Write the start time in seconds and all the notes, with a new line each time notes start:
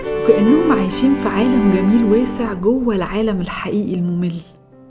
0.00 D3 D4 F#4 A4
0.45 C4
0.86 G2 B3 D4 G4